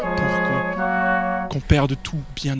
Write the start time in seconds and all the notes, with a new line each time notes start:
0.00 F3 G#3 G#4 C#5
0.75 F#3 A#3 F#4